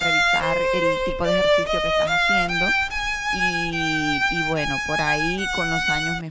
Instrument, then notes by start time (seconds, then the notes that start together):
violin
0.00 F5
0.40 C5
1.24 D5
1.66 D#5
2.07 F5
2.48 G5
2.90 G#5
3.72 G5
4.56 G#5
5.37 F#5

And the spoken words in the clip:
revisar el tipo de ejercicio que estás haciendo. Y bueno, por ahí con los años me